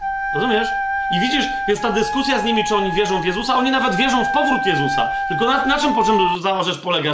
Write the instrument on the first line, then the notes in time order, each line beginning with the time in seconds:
flute
0.00 G5
1.74 G#5
3.47 G5
5.78 A5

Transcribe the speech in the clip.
Rozumiesz? I widzisz, więc ta dyskusja z nimi, czy oni wierzą w Jezusa, oni nawet wierzą w powrót Jezusa. Tylko na, na czym po czym cała rzecz polega?